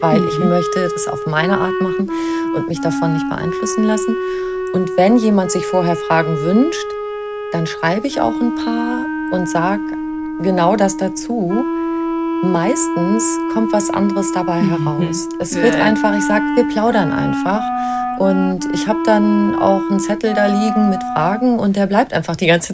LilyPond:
\new Staff \with { instrumentName = "clarinet" } { \time 4/4 \tempo 4 = 89 gis'2 fis'4 e'4 | cis'4 fis'2. | gis'1 | dis'1~ |
dis'4 e'2.~ | e'2. d'4~ | d'4 cis'4 b4 cis'8 d'8 | e'2 b2 | }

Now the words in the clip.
weil mhm. ich möchte das auf meine Art machen und mich davon nicht beeinflussen lassen. Und wenn jemand sich vorher Fragen wünscht, dann schreibe ich auch ein paar und sage genau das dazu. Meistens kommt was anderes dabei mhm. heraus. Es wird einfach, ich sage, wir plaudern einfach und ich habe dann auch einen Zettel da liegen mit Fragen und der bleibt einfach die ganze